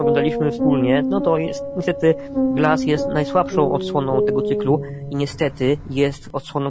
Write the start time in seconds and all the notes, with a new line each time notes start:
0.00 A#3
0.58 C4
1.16 C#4
2.34 C4
2.94 C#4
3.50 F#3
4.10 G#3
4.67 C#3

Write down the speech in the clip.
oglądaliśmy wspólnie, no to jest, niestety Glass jest najsłabszą odsłoną tego cyklu i niestety jest odsłoną,